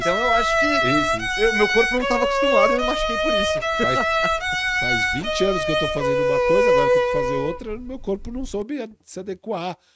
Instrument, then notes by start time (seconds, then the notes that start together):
violin
0.00 E5
1.19 F#5
2.01 C#5
2.78 D#5
3.61 E5
4.40 F#5
5.23 D#5
5.99 B4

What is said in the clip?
Então eu acho que Isso, isso. eu- meu corpo não estava acostumado e eu me machuquei por isso. Faz, faz 20 anos que eu tô fazendo uma coisa, agora eu tenho que fazer outra, meu corpo não soube se adequar